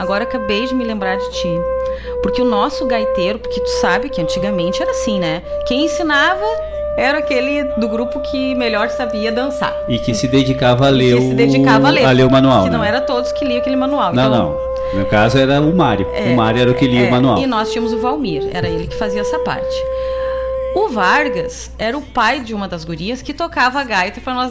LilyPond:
\new Staff \with { instrumentName = "horn" } { \time 4/4 \tempo 4 = 89 c''4. b'8 c''4 b'4 | c''4 b'4 c''2 | d''4 dis''4 d''2~ | d''1~ |
d''4 c''4 e''4 d''4~ | d''4 c''2 b'4~ | b'2 a'4 g'8 a'8 | b'4 c''2 b'4 | }